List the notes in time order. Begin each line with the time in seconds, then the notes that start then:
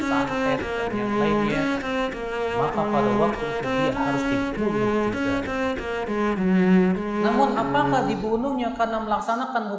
0.00 C#4
0.27 C4
0.61 A#3
0.91 G#3
1.50 C#4
1.81 C4
2.12 A#3
2.73 G#3
3.34 A#3
3.63 C4
3.93 C#4
4.56 G#3
5.13 C#4
5.46 C4
5.79 A#3
6.07 G#3
6.36 F#3
6.95 G#3
7.59 C#3